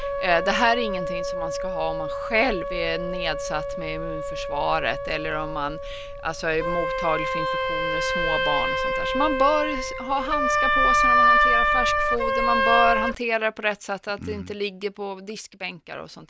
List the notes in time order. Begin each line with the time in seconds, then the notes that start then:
0.00 C#5
6.59 C5
10.30 D5
12.18 C5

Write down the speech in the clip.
Eh, det här är ingenting som man ska ha om man själv är nedsatt med immunförsvaret eller om man alltså, är mottaglig för infektioner, små barn och sånt där. Så man bör ha handskar på sig när man hanterar färskfoder. Man bör hantera det på rätt sätt, att det inte ligger på diskbänkar och sånt